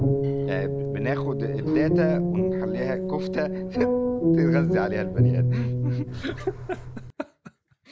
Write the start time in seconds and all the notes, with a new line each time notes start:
0.00 C#3
1.63 D#3
1.89 F3
2.35 F#3
3.75 B3
4.21 E3
4.68 F#3
5.16 B2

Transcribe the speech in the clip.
يعني بناخد ال data ونخليها كفتة تغذي عليها البني آدم.